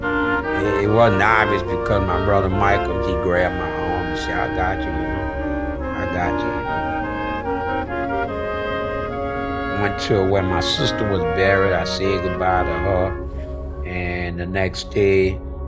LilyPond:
<<
  \new Staff \with { instrumentName = "flute" } { \time 4/4 \tempo 4 = 145 ais'4. c''8 d''4 c''4 | d''4 dis''4 f''4 d''4 | g''1~ | g''2 gis''2 |
g''4 gis''4 g''4 f''4 | dis''2 f''2~ | f''4 cis''4 dis''4 f''4 | dis''2 cis''2 | }
  \new Staff \with { instrumentName = "oboe" } { \time 4/4 f'4 g'8 a'8 ais'4 c''4 | ais'2 c''4 ais'4~ | ais'1~ | ais'2 c''4 ais'4~ |
ais'4 c''4 ais'4 gis'8 ais'8 | c''2 cis''2~ | cis''4 gis'2 cis''4~ | cis''4 c''4 gis'2 | }
  \new Staff \with { instrumentName = "clarinet" } { \time 4/4 d'4 dis'4 f'2~ | f'4 g'4 f'2 | dis'1~ | dis'2. f'4 |
dis'2 cis'8 dis'8 f'8 g'8 | gis'1~ | gis'4 f'4 dis'4 ais'4~ | ais'4 gis'8 fis'8 f'2 | }
  \new Staff \with { instrumentName = "bassoon" } { \time 4/4 ais4 dis4 ais4 a4 | ais4 a8 g8 a4 ais4 | dis1 | dis'4 d'4 c'4 d'4 |
dis'4 gis4 ais8 c'8 cis'4 | gis2 cis'2 | cis4 cis'4 c'4 ais8 gis8 | fis4 gis4 cis2 | }
>>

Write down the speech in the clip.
It wasn't obvious because my brother Michael, he grabbed my arm. He said, I got you, you know. I got you, you know. Went to where my sister was buried. I said goodbye to her. And the next day,